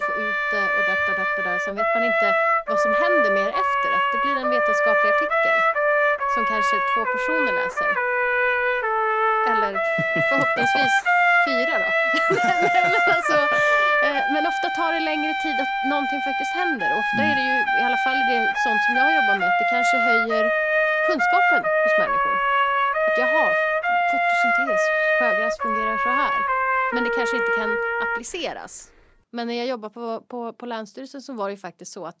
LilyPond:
\new Staff \with { instrumentName = "trumpet" } { \time 4/4 \tempo 4 = 68 d''2 e''4 d''4 | cis''4 d''4 e''8 d''8 cis''4 | b'8. d''16 b'4 a'4 e''4 | g''8 f''8 e''4 f''4 d''4 |
g''2. gis''4 | g''4 gis''8 g''8 f''4 dis''4 | f''8 dis''8 cis''4 dis''4 f''4 | dis''4 cis''4 c''8 ais'4. | }